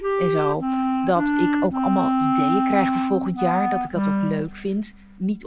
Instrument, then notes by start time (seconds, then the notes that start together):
clarinet
0.00 G4
0.57 C4
1.14 D4
1.68 C4
3.33 B3
3.90 G3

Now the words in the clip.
en zo, dat ik ook allemaal ideeën krijg voor volgend jaar. Dat ik dat ook leuk vind. Niet